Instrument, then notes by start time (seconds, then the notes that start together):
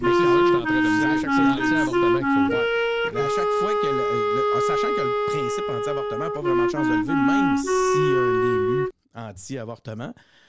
clarinet
0.01 F4
0.62 D#4
1.24 C#4
1.57 D#4
1.89 F4
2.19 C#4
2.49 A#4
3.12 G#4
6.41 F4
6.72 D#4
7.03 C#4
7.63 F#4